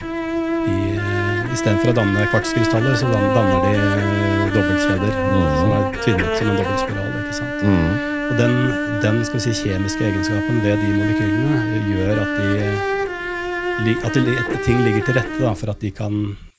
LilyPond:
\new Staff \with { instrumentName = "cello" } { \time 4/4 \tempo 4 = 124 e'2 f'4 e'4 | f'4 e'8. d'8 c'4. d'16~ | d'16 e'4 d'4 c'4.~ c'16~ | c'16 ais8 a8 ais8 c'8 d'4.~ d'16~ |
d'1 | dis'1~ | dis'4 d'4 g'4 f'4~ | f'4 dis'8 f'8 g'4 f'8 dis'8 | }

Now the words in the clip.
de eh, Istedenfor å danne kvartskrystaller, så danner de dobbeltkjeder mm -hmm. som er tvinnet som en dobbeltspiral. ikke sant? Mm. Og den, den si, kjemiske egenskapen ved de molekylene gjør at, de, at de, ting ligger til rette da, for at de kan